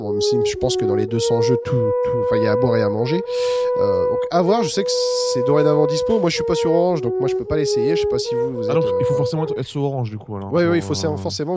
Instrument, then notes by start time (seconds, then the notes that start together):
horn
0.00 G#4
0.53 F#4
1.07 A#4
1.61 B4
2.97 A#4
3.23 B4
4.31 A#4
4.73 B4
6.33 A#4
6.89 F#4
7.44 G#4
8.24 A#4
8.54 B4
9.33 A#4
9.45 G#4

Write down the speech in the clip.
Bon, même si je pense que dans les 200 jeux, tout, tout, enfin, il y a à boire et à manger. Euh, donc à voir. Je sais que c'est dorénavant dispo. Moi, je suis pas sur Orange, donc moi, je peux pas l'essayer. Je sais pas si vous, vous êtes. Ah, donc, euh, il faut voilà. forcément être sur Orange, du coup, alors. Oui, pour, oui, il faut euh, forcément.